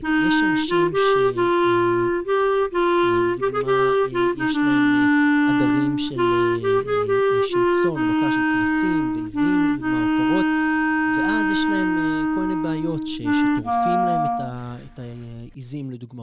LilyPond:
\new Staff \with { instrumentName = "clarinet" } { \time 4/4 \tempo 4 = 132 dis'4. f'8 g'4 f'4~ | f'4 g'4 f'4. g'16 gis'16 | g'4 f'8 dis'8 d'2~ | d'4. f'4 g'8 gis'8 g'8~ |
g'8 f'4 dis'2~ dis'8~ | dis'8 d'4 dis'2~ dis'8~ | dis'1~ | dis'4 d'4 ais2 | }